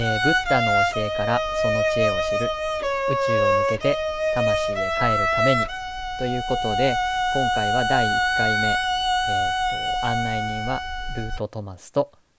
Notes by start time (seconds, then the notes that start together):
0.00 F#5
0.45 F5
0.92 D#5
2.82 C#5
3.81 D#5
4.75 E5
5.68 F#5